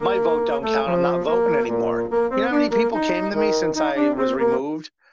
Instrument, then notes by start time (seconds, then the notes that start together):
bassoon
0.00 A#3
0.62 A3
0.86 F3
1.26 A#3
1.67 A#2
2.10 A#3
2.30 C4
2.50 D4
2.70 A#3
2.93 D#4
3.33 D#3
3.74 D#4
3.95 D4
4.16 C4
4.38 A#3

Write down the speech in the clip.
My vote don't count. I'm not voting anymore." You know how many people came to me since I was removed